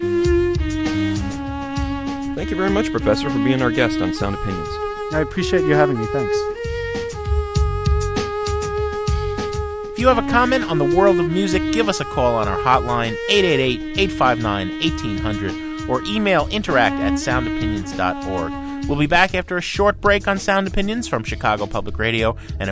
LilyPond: \new Staff \with { instrumentName = "viola" } { \time 4/4 \tempo 4 = 101 f'4 dis'4 cis'2 | dis'4 cis'4 dis'4 gis'4~ | gis'4 fis'4 gis'4 ais'4 | gis'1~ |
gis'4 cis'8 dis'8 f'4 dis'4 | gis'2 ais'4 dis'4~ | dis'1 | cis'4 dis'4 cis'2 | }